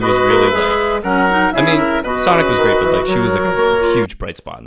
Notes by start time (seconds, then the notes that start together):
0.00 B3 F#4 B4 D#5
0.28 A#3
0.49 G#3 G#4 E5
1.02 F#3 C#4 A#4 F#5
1.29 D#4
1.51 C#3 E4 G#4 E5
1.76 A#4
2.02 B2 F#4 B4 D#5
2.29 C#3
2.56 D#3
2.81 E3
3.06 F#3 A#4 C#5
3.55 A#3
3.79 F4